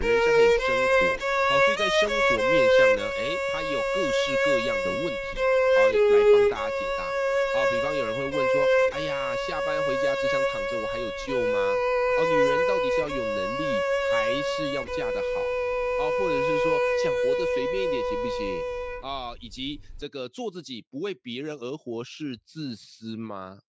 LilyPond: \new Staff \with { instrumentName = "violin" } { \time 4/4 \tempo 4 = 101 ais'4 c''4 cis''4 dis''8 cis''8 | c''4 cis''2.~ | cis''4 c''4 gis'4 cis''4~ | cis''2 c''4 cis''4~ |
cis''2. b'4~ | b'2 cis''2~ | cis''4 b'2.~ | b'1 | }